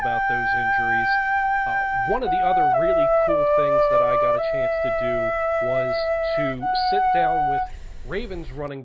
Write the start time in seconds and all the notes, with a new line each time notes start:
0.00 G5
2.24 F#5
2.74 E5
3.28 D5
4.37 E5
6.59 F#5